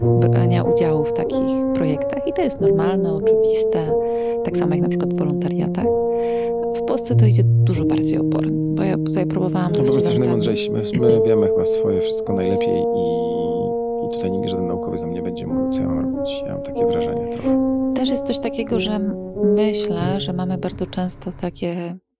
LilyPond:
\new Staff \with { instrumentName = "tuba" } { \time 4/4 \tempo 4 = 93 ais,4 ais4 c'4 cis'4 | g4 a4 ais4 f4~ | f4 ais2 ais,4 | dis2. gis4~ |
gis4 a2 ais4~ | ais1 | c'4 cis'4 ais4 c'4 | cis'4 fis4 gis4 cis4 | }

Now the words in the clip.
brania udziału w takich projektach i to jest normalne, oczywiste, tak samo jak na przykład w wolontariatach. W Polsce to idzie dużo bardziej opornie, bo ja tutaj próbowałam No bo jesteśmy studentami- najmądrzejsi. My, my wiemy chyba swoje wszystko najlepiej i, i tutaj nikt, żaden naukowiec nam nie będzie mówił, co ja mam robić. Ja mam takie wrażenie trochę. Też jest coś takiego, że myślę, że mamy bardzo często takie,